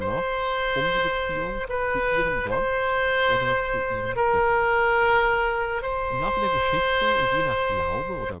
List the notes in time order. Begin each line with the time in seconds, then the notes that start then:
0.00 C5
1.69 B4
2.50 C5
4.16 A#4
5.82 C5